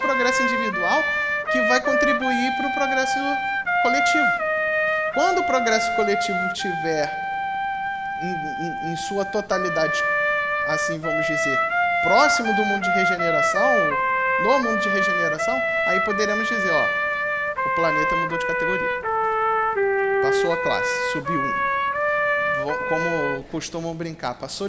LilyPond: \new Staff \with { instrumentName = "trumpet" } { \time 4/4 \tempo 4 = 82 c''4 d''4 dis''8 d''8 g''4~ | g''4 f''4 dis''4 f''4~ | f''4 g''2.~ | g''4 d''2 e''4 |
f''4 g''8 f''8 e''8 d''8 c''4 | d''4 e''4 d''2 | c''4 b'4 a'4 g'4 | b'4 cis''4 d''4 b'4 | }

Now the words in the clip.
progresso individual que vai contribuir para o progresso coletivo. Quando o progresso coletivo tiver, em, em, em sua totalidade, assim vamos dizer, próximo do mundo de regeneração, no mundo de regeneração, aí poderemos dizer, ó, o planeta mudou de categoria. Passou a classe, subiu um. Como costumam brincar, passou